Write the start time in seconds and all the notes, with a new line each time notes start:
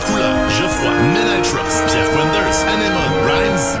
0.00 C4 D#4 D#5 G#5
0.74 D4 F4 A#4
1.51 D#4 G5
3.04 D#3 C#4